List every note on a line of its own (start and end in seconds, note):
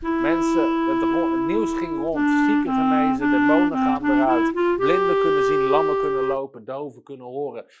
0.02 2.13 E4
2.13 2.65 D4
2.65 3.19 C4
3.19 3.71 D4
3.71 3.98 C4
4.00 4.26 D4
4.26 4.52 E4
4.53 4.77 F4
4.77 6.37 G4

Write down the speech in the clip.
Mensen, het, nieuws ging rond. Zieken genezen, demonen gaan eruit. Blinden kunnen zien, lammen kunnen lopen, doven kunnen horen.